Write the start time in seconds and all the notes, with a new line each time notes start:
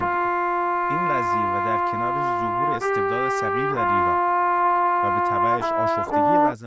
0.00 F4
2.80 G4
3.76 F4
5.60 E4
6.10 D4